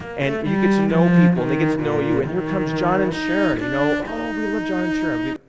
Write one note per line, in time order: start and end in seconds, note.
0.00 0.20 A#3
0.24 0.45 A3
0.45 0.90 G3
0.91 1.36 F3
1.36 1.78 D#3
1.78 2.23 A#2
2.25 3.12 D#3
3.12 3.57 D#4
3.59 4.04 D4
4.05 5.36 D#4